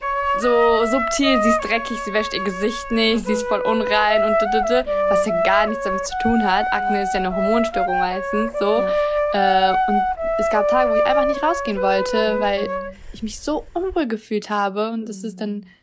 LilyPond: \new Staff \with { instrumentName = "flute" } { \time 4/4 \tempo 4 = 148 cis''4 dis''4 e''4 dis''4 | cis''1 | b'2 e''4 fis''8 e''8 | d''4 e''4 cis''4 fis''4~ |
fis''2 e''4 f''8 g''8 | cis''4 d''2 fis''4~ | fis''4 e''4 d''2 | cis''4 b'2 cis''4 | }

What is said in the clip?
so subtil, sie ist dreckig, sie wäscht ihr Gesicht nicht, sie ist voll unrein und d -d -d, was ja gar nichts damit zu tun hat. Akne ist ja eine Hormonstörung meistens so. Äh, und es gab Tage, wo ich einfach nicht rausgehen wollte, weil ich mich so unwohl gefühlt habe und das ist dann